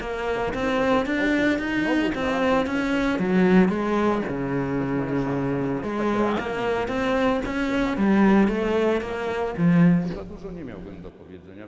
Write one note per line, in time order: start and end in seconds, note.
0.00 0.53 A#3
0.53 1.05 C4
1.05 1.58 D4
1.58 2.11 D#4
2.14 2.66 C4
2.66 3.19 C#4
3.19 3.69 F#3
3.69 4.22 G#3
4.27 5.82 C#3
5.82 6.35 G#3
6.39 6.87 A#3
6.87 7.40 C4
7.45 7.97 C#4
7.97 8.48 G3
8.48 9.01 A3
9.01 9.54 A#3
9.56 10.10 F3